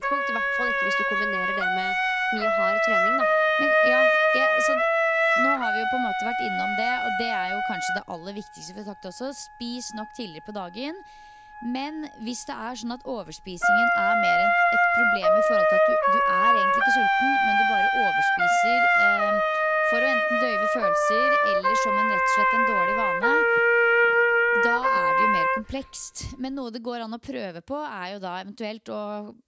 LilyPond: \new Staff \with { instrumentName = "trumpet" } { \time 4/4 \tempo 4 = 75 cis''2 fis''4 e''4 | dis''2 e''4 fis''4~ | fis''2 gis''2~ | gis''1~ |
gis''4 f''2 dis''4 | cis''4 g''2 f''4 | dis''2 d''4 c''4~ | c''4 ais'2 c''4 | }